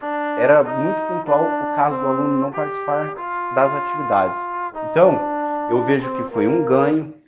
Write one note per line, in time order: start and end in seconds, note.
0.01 0.64 D4
0.66 1.26 D#4
1.26 1.88 D4
1.88 2.51 C4
2.53 3.16 G4
3.16 4.74 F4
4.74 5.02 D#4
5.02 5.97 D4
6.01 6.30 C4
6.30 6.94 A#3